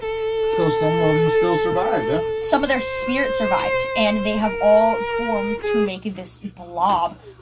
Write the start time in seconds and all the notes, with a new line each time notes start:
0.00 A4
2.65 C5
4.42 A#4
5.61 G#4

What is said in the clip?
So some of them still survived, huh? some of their spirits survived, and they have all formed to make this blob,